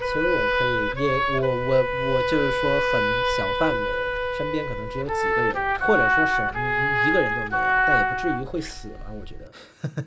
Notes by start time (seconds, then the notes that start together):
0.00 B4
0.95 C#5
1.41 B4
5.07 A4
5.54 G4
5.79 F#4
6.54 G#4
7.50 F#4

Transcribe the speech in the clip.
其实我可以，也我我我就是说很小范围，身边可能只有几个人，或者说是一个人都没有，但也不至于会死吧？我觉得。